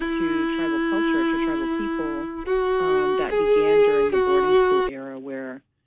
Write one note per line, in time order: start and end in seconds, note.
0.00 2.45 E4
2.45 3.28 F#4
3.30 4.12 G#4
4.12 4.89 F#4